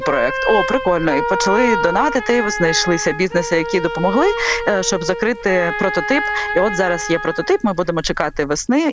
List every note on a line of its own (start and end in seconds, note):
0.00 1.09 C5
1.09 2.17 A#4
2.17 3.26 G#4
3.30 5.46 A#4
5.46 7.64 G#4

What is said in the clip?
проект. О, прикольно! І почали донатити. Знайшлися бізнеси, які допомогли, е, щоб закрити прототип. І от зараз є прототип. Ми будемо чекати весни